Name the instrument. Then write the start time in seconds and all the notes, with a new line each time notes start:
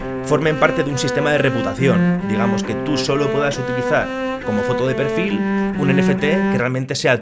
cello
0.00 C3
0.45 C4
0.90 B3
1.32 C4
1.79 F3
2.19 G3
2.67 C3
3.07 A3
3.54 B3
3.97 C4
4.42 B3
4.84 A3
5.29 G3
5.74 F#3
6.19 G3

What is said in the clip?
formen parte de un sistema de reputación. Digamos que tú solo puedas utilizar como foto de perfil un NFT que realmente sea